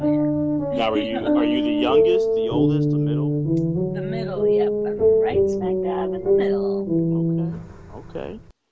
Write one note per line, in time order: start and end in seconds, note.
0.00 0.59 D4
0.59 1.21 C#4
1.24 1.87 D4
1.88 2.51 A3
2.51 3.45 D3
3.45 3.74 E3
3.74 4.35 F#3
4.35 4.98 G#3
4.99 5.30 A3
5.33 5.60 G3
5.60 6.23 F#3
6.24 6.87 G3
6.87 7.49 E3